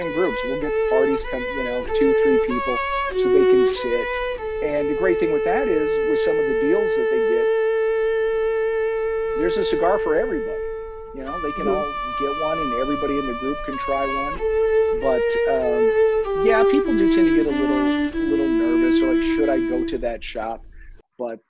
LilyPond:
\new Staff \with { instrumentName = "viola" } { \time 4/4 \tempo 4 = 96 b'4 a'4 b'4 a'4 | cis''4 fis'4 b'4 a'4~ | a'1~ | a'1~ |
a'2 d''2~ | d''2 cis''4 a'4 | ais'4 a'4 g'4 e'4 | d'4 e'2. | }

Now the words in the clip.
in groups. We'll get parties come you know two three people so they can sit. And the great thing with that is with some of the deals that they get there's a cigar for everybody. You know they can mm-hmm. all get one and everybody in the group can try one. But um, yeah, people do tend to get a little little nervous or like, should I go to that shop? But